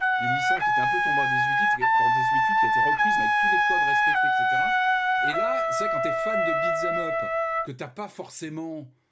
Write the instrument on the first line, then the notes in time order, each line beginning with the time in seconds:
trumpet
0.00 F#5
0.59 G#5
1.80 A5
2.97 G#5
4.14 F#5
5.33 E5